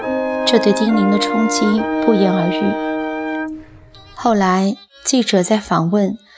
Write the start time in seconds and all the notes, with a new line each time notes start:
0.00 C4 D#4 C5 G#5
0.88 D4 F4 A#4 F5
1.76 D#4 G5